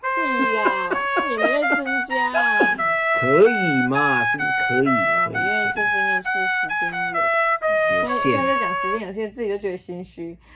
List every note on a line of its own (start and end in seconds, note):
0.02 0.93 C5
0.93 1.37 C#5
1.37 1.60 D#5
1.61 1.84 F5
1.85 2.08 F#5
2.09 2.32 A#5
2.33 2.77 G#5
2.77 3.44 E5
3.44 3.90 F#5
3.93 4.38 G#5
4.38 4.84 F#5
4.85 5.31 E5
5.33 5.75 F#5
5.75 6.21 G#5
6.24 6.68 F#5
6.68 6.91 G#5
6.92 7.13 F#5
7.13 7.59 E5
7.61 8.07 D#5
8.07 9.00 C#5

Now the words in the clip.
屁啦，也没在增加、啊。可以嘛？是不是可以？没有，可以，因为这真的是时间，有现在限现在就讲时间有限，自己就觉得心虚。